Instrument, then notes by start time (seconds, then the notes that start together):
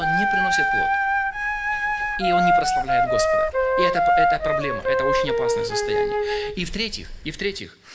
flute
0.00 G5
1.31 G#5
2.19 F5
2.61 F#5
2.87 F5
3.06 D#5
3.53 C5
3.94 F5
4.39 D#5
4.59 C#5
4.83 C5
5.25 A#4
5.69 G#4